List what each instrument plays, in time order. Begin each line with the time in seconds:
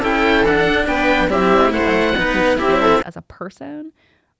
0.00 cello C#4 E4, viola A4, oboe G5
0.45 cello D4, oboe F#5
0.87 cello B3, viola B4, oboe G5
1.28 cello C4 E4, viola G4, oboe E5
1.71 cello A3, viola C5, oboe F#5
2.16 cello B3 D#4, viola B4
2.57 cello C4 E4, viola G4, oboe E5
2.81 viola A4